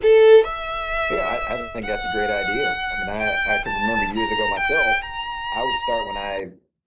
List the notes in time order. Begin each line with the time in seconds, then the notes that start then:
0.02 A4
0.44 E5
1.83 F#5
3.18 G5
3.65 A5
4.15 A#5
4.57 G5
5.02 A#5